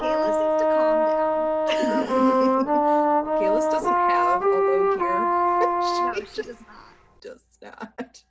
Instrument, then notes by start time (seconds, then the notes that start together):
trombone
0.00 D#4
2.07 C4
2.65 D4
3.24 D#4
3.84 F4
4.40 G4
4.99 F4